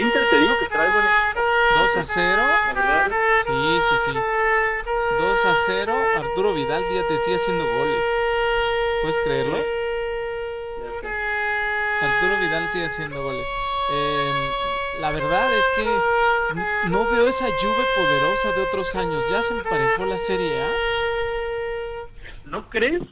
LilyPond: \new Staff \with { instrumentName = "oboe" } { \time 4/4 \tempo 4 = 87 ais'4 gis'4 ais'4 gis'4 | g'8 a'8 ais'4 a'4 ais'4~ | ais'8 a'8 ais'2.~ | ais'1 |
gis'2. cis''4~ | cis''2 c''4 ais'4 | gis'8 ais'8 c''2~ c''8 ais'8~ | ais'8 a'8 ais'2. | }